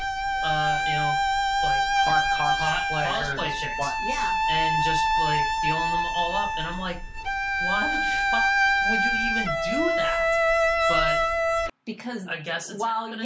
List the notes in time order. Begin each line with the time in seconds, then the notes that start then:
0.00 G5
3.36 A5
7.24 G5
9.46 E5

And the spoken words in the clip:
uh, you know, like Hot Hot cosplay chicks. butts. Yeah. and just like feeling them all up. And I'm like, why the fuck would you even do that? But because I guess it's while happening.